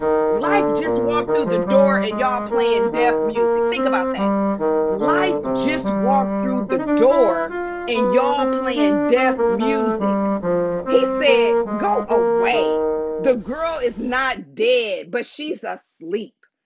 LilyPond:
\new Staff \with { instrumentName = "bassoon" } { \time 4/4 \tempo 4 = 144 dis4 d4 ais,4 dis8 f8 | g4 gis4 ais4 dis4 | ais4 c'4 g4 dis4 | d4 c4 g2 |
c'16 dis'16 d'8 e'4 f'4 b4 | c'4 d'4 c'8 ais8 a4 | g4 f4 c'4 ais4 | gis4 ais4 dis2 | }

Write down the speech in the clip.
Life just walked through the door and y'all playing deaf music. Think about that. Life just walked through the door and y'all playing deaf music. He said, Go away. The girl is not dead, but she's asleep.